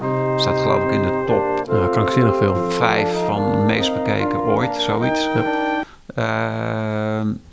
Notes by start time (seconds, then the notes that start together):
0.00 C3 D#4 G4 C5
0.83 C4
1.27 A#3 D4
1.66 A3 C4 F4 F5
2.09 G4
2.50 F3 A4
2.96 D4
3.13 D#4
3.34 A#3 D4 A#4
3.76 C4 D#4
4.18 D4 F4
4.59 A#3 D4
4.99 D#4 G5
5.43 D4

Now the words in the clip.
Staat geloof ik in de top. Ja, krankzinnig veel. Vijf van meest bekeken ooit, zoiets. Ja. Uh,